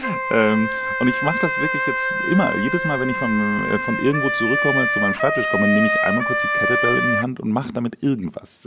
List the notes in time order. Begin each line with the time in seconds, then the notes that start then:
0.03 C5
4.12 D5
5.19 D#5
6.19 D5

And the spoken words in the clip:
Ähm, und ich mache das wirklich jetzt immer. Jedes Mal, wenn ich von, äh, von irgendwo zurückkomme, zu meinem Schreibtisch komme, nehme ich einmal kurz die Kettlebell in die Hand und mache damit irgendwas.